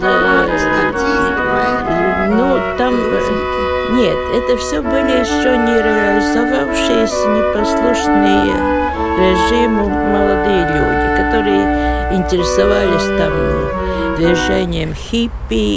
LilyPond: <<
  \new Staff \with { instrumentName = "flute" } { \time 4/4 \tempo 4 = 131 dis''8 cis''8 b'4 cis''4 dis''4 | e''4 fis''8 e''8 dis''2~ | dis''2~ dis''8 e''4 fis''8~ | fis''2~ fis''8 e''4 d''8~ |
d''8 e''4 fis''4 gis''4 a''8~ | a''4. fis''2~ fis''8~ | fis''2. d''4 | e''8 d''8 cis''2 b'4 | }
  \new Staff \with { instrumentName = "oboe" } { \time 4/4 fis'4 gis'4 fis'2 | gis'4 ais'4 b'2~ | b'2~ b'8 a'4.~ | a'2.~ a'8 b'8~ |
b'8 a'2 b'4 cis''8~ | cis''4. a'2~ a'8~ | a'2. b'4~ | b'2 ais'4 fis'4 | }
  \new Staff \with { instrumentName = "clarinet" } { \time 4/4 b8 cis'8 dis'4 cis'4 b4~ | b4 fis'2.~ | fis'2~ fis'8 e'4 d'8~ | d'2~ d'8 e'4 fis'8~ |
fis'8 e'4 d'2 e'8~ | e'4. d'2~ d'8~ | d'2. fis'4 | g'2 fis'8 e'8 dis'4 | }
  \new Staff \with { instrumentName = "bassoon" } { \time 4/4 b8 ais8 gis4 ais4 b4 | gis4 fis4 b2~ | b2~ b8 cis'4 d'8~ | d'2~ d'8 cis'4 b8~ |
b8 cis'4 d'4 b4 a8~ | a4. d2~ d8~ | d4 d'2 b4 | g4 e4 fis4 b,4 | }
>>